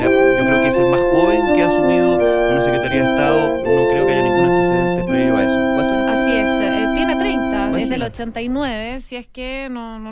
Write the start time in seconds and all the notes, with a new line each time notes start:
0.00 E4 G4 C5 G5
0.38 C4 E4
0.73 F4 A5
1.09 E4
1.46 D4 D5
1.81 C4
2.18 A#3 G5
2.88 C4 E4 C5
3.25 A#3
3.61 A3 F4 A5
3.97 G3
4.35 F3
5.06 C4 E4 G5